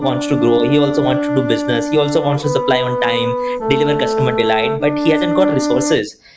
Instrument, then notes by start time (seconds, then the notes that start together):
bassoon
0.00 D4
2.40 B3
3.58 A3
4.78 D4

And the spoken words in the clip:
wants to grow. He also wants to do business. He also wants to supply on time, deliver customer delight, but he hasn't got resources